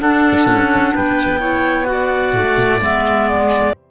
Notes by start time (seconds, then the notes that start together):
0.00 D4 A4 F#5
0.46 C#4
0.94 B3 B4 G5
1.39 E4 C#5
1.85 F#4 F#5
1.91 D5
2.34 A3
2.80 G#3 B3 E5
3.29 D5